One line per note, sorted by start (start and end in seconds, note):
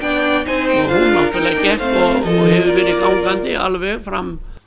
0.00 0.45 B3
0.00 0.44 D4
0.00 0.46 D5
0.00 0.44 G5
0.44 0.89 C4
0.44 0.88 D#4
0.44 1.11 C5
0.44 0.67 G#5
0.67 0.88 G5
0.88 1.33 D4
0.88 1.31 F4
0.88 1.32 F5
1.11 1.77 A#4
1.31 1.53 D#4
1.31 1.78 D#4
1.31 1.76 G5
1.55 1.77 D4
1.77 2.22 A3
1.77 2.25 C4
1.77 2.21 C5
1.77 2.22 F5
2.23 2.64 F3
2.23 3.57 F4
2.23 2.65 A4
2.23 2.66 D#5
2.64 3.52 A#3
2.64 3.53 A#4
2.64 3.54 D5